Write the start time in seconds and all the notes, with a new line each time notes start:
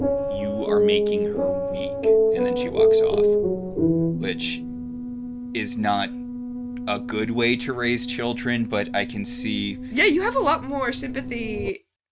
0.00 C#4
0.65 G#3
1.36 C#4
2.03 A3
2.36 B3
2.75 A3
3.10 G#3
3.42 F#3
3.78 E3
4.12 B3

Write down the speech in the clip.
You are making her weak. And then she walks off which is not a good way to raise children but i can see yeah, you have a lot more sympathy